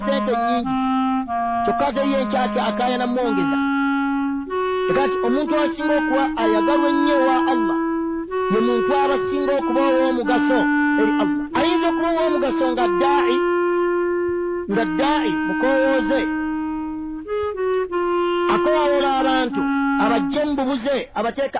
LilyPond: \new Staff \with { instrumentName = "clarinet" } { \time 4/4 \tempo 4 = 94 gis8 ais8 c'4 ais4 gis4~ | gis4 cis'2 fis'4~ | fis'8 e'8 dis'4 e'2~ | e'4 fis'2 e'4 |
d'2 e'4 f'8 e'8 | f'2. dis'4~ | dis'2. gis'8 fis'8 | f'2 dis'8 cis'4. | }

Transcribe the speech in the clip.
sente nnyingi kyokka ze ye nkyake akaayana mwongeza. Eka nti omuntu asinga okuba ayagalwa ennyo ewa allah. Ye muntu aba asinga okuba ow'omugaso eri allah. Ayinza okuba ow'omugaso nga ddaayi nga ddaayi mukowooze. Akowoola abantu abajje mu bubuze abateeka